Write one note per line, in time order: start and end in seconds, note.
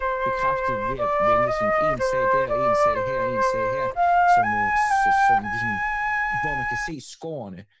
0.00 0.96 C5
0.98 1.46 D5
1.46 1.96 D#5
1.99 2.48 C5
2.48 2.94 D5
2.94 3.93 C5
3.95 4.42 F5
4.42 4.90 G#5
4.90 5.40 G5
5.42 6.90 G#5